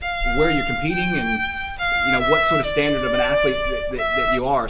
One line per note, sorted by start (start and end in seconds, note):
0.01 0.88 F5
0.88 1.77 G5
1.78 2.20 F5
2.20 2.62 E5
2.62 3.95 D5
3.98 4.39 E5